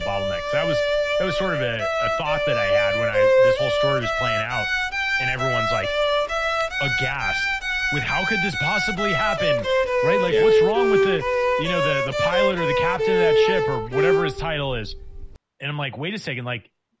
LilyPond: \new Staff \with { instrumentName = "violin" } { \time 4/4 \tempo 4 = 134 d''1 | e''4 d''2 c''4 | d''4 e''4 fis''4 g''4 | e''4 d''4 e''4 fis''4 |
g''4 fis''4 g''4 fis''4 | e''4 d''8 c''8 b'4 a'4 | g'4 b'4 cis''4 d''8 c''8 | b'4 a'2 g'4 | }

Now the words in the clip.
bottleneck. So that was that was sort of a, a thought that I had when I this whole story was playing out and everyone's like aghast with how could this possibly happen? Right? Like Yeah. what's wrong with the you know the the pilot or the captain of that ship or whatever his title is? And I'm like, wait a second, like